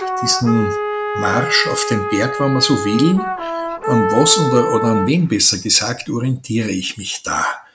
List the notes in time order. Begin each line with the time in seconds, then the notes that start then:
0.00 F#4
0.46 G#4
3.16 F#4
3.38 E4
3.82 A4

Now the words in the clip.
diesen Marsch auf den Berg, wenn man so will, an was oder, oder an wen besser gesagt orientiere ich mich da?